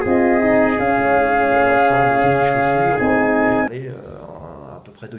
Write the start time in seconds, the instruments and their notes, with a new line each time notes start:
0.00 tuba C4, horn F4, trumpet G#4
0.07 flute D#5
0.40 horn D#4
0.77 horn C#4, tuba C#4, flute F5
2.22 tuba C#3
2.96 tuba C4, horn D#4, flute G#5